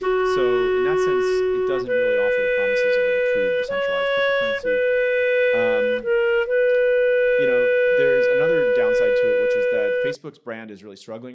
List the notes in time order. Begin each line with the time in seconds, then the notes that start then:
0.01 F#4
1.86 B4
3.68 C#5
4.63 B4
6.02 A#4
6.47 B4